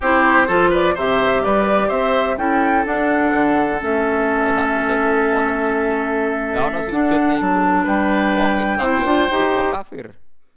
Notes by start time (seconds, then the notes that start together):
0.00 C4 E4 G4 C5
0.47 F3 F4 A4
0.70 B4 D5
0.94 C3 G4 C5 E5
1.43 G3 B4 D5
1.88 C4 C5 E5
2.37 C#4 E4 A4 G5
2.85 D4 F#5
3.33 D3
3.79 A3 C#4 E5
6.90 D4 F#5
7.36 F#3 A5
7.83 G3 B4 G5
8.78 C4 E4 C5
9.04 D4 F4
9.30 D#4 G4